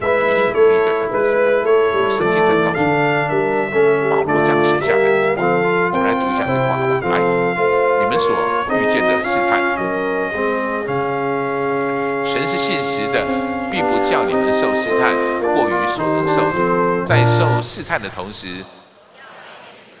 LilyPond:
<<
  \new Staff \with { instrumentName = "trumpet" } { \time 4/4 \tempo 4 = 109 e''4 cis''4 b'4 cis''4 | d''4 f''4 e''4.~ e''16 d''16~ | d''8. e''4 f''4 g''4~ g''16~ | g''8. f''2 cis''4 dis''16~ |
dis''8. f''4 dis''2 f''16~ | f''1~ | f''2 dis''2 | d''4 c''2 ais'4 | }
  \new Staff \with { instrumentName = "horn" } { \time 4/4 b'4 a'4 b'4 a'4~ | a'2 ais'8. a'8 g'8 f'16~ | f'8. g'4 a'4 ais'8 c''16 d''16 c''16~ | c''16 g'8 a'4 c''4 ais'4 gis'16~ |
gis'16 fis'8 f'4 ais'4 gis'4~ gis'16~ | gis'1~ | gis'4 g'2 f'4~ | f'4 g'4 a'4 f'4 | }
  \new Staff \with { instrumentName = "trombone" } { \time 4/4 e'1 | a4 d'4.~ d'16 cis'4 a16~ | a8. ais4 c'8 f'4. e'16~ | e'8. c'4 f'2 dis'16~ |
dis'8. cis'2 c'4 cis'16~ | cis'1~ | cis'4 d'4 dis'4 c'4 | d'8 f'8 dis'8 d'8 c'4 d'4 | }
  \new Staff \with { instrumentName = "tuba" } { \time 4/4 gis4 a4 gis4 a8 g8 | f8 e8 d4 g8. a4 d16~ | d8. g4 f4 c'4 c16~ | c8. f4 a4 ais4 c'16~ |
c'8. cis'4 fis4 gis4 cis16~ | cis1 | c'4 b4 c'4 a4 | ais4 dis4 f4 ais,4 | }
>>